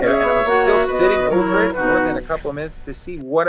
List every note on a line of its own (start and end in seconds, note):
0.00 0.21 C#4
0.00 0.46 G#4
0.00 0.87 C#5
0.00 0.47 E5
0.22 0.43 B3
0.44 0.87 A#3
0.44 1.32 F#4
0.44 0.65 F#5
0.65 0.86 E5
0.87 1.30 B3
0.87 1.29 B4
0.87 1.30 D#5
1.30 1.73 F#3
1.30 1.75 E4
1.30 1.73 A#4
1.30 1.72 C#5
1.72 2.18 D#4
1.72 2.18 F#4
1.72 2.14 B4
1.78 2.21 B2